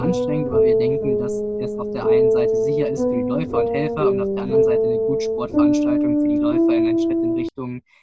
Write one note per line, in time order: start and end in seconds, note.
0.00 0.50 B3
0.50 1.00 A3
1.01 2.01 G#3
2.02 2.97 A3
2.97 3.47 B3
3.52 3.99 A#3
3.99 4.49 G3
4.49 5.49 A3
5.53 6.50 D4
6.50 7.49 E4